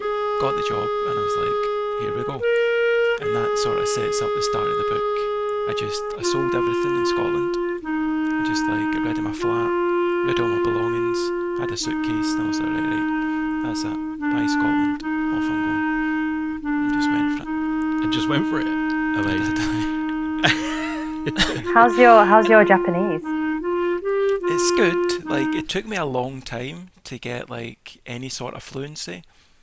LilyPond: \new Staff \with { instrumentName = "clarinet" } { \time 4/4 \tempo 4 = 75 gis'2. ais'4 | gis'2.~ gis'8. f'16~ | f'4.~ f'16 dis'2 f'16~ | f'2~ f'8. dis'4~ dis'16~ |
dis'4.~ dis'16 d'4 dis'4~ dis'16~ | dis'8. d'4 dis'2~ dis'16~ | dis'2. f'4~ | f'4 dis'8 f'8 g'8 f'4 dis'8 | }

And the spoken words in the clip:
Got the job, and I was like, here we go. and that sort of sets up the start of the book. I just I sold everything in Scotland. I just like got rid of my flat, rid of all my belongings. I had a suitcase, and I was like, right, right, that's it. Bye Scotland, off I'm going. And just went for it. And just went for it. Amazing. how's your How's your Japanese? It's good. Like it took me a long time to get like any sort of fluency